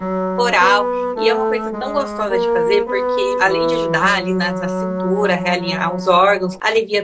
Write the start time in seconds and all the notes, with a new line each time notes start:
0.00 F#3
0.58 B3
1.15 A3
1.71 G#3
2.29 A#3
2.85 B3
3.45 E3
4.01 F#3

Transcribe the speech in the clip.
oral. E é uma coisa tão gostosa de fazer, porque além de ajudar ali na, na cintura, realinhar os órgãos, alivia